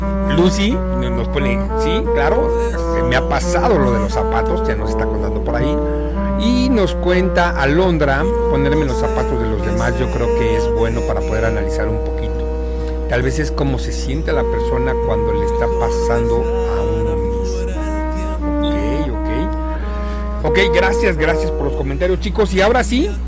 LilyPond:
\new Staff \with { instrumentName = "bassoon" } { \time 4/4 \tempo 4 = 88 g4 fis4 g8 a8 ais4 | e4 f8 g8 a4 a,4 | d4 g4 f2 | ais4 a4 f4 ais4 |
dis1~ | dis4 ais2.~ | ais2 dis'4 d'4 | dis'4 gis4 ais4 dis4 | }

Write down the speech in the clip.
Lucy nos pone, sí, claro, me ha pasado lo de los zapatos, ya nos está contando por ahí. Y nos cuenta Alondra, ponerme los zapatos de los demás, yo creo que es bueno para poder analizar un poquito. Tal vez es como se siente la persona cuando le está pasando a uno mismo. Ok, ok. Ok, gracias, gracias por los comentarios, chicos. Y ahora sí,